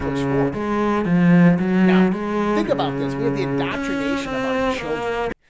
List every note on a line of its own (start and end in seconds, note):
0.00 0.53 C#3
0.53 1.05 G#3
1.05 1.58 F3
1.59 2.12 F#3
2.12 2.65 G#3
2.66 3.71 C#3
3.71 4.24 C#4
4.25 4.77 C4
4.77 5.30 A#3